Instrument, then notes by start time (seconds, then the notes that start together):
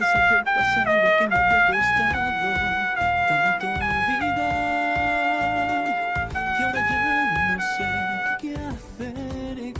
trumpet
0.00 F5
0.45 G5
0.85 D#5
1.30 F5
1.72 G#5
2.13 F#5
2.96 F5
3.60 F#5
3.80 G#5
4.20 F5
6.34 F#5
6.74 G#5
7.58 F#5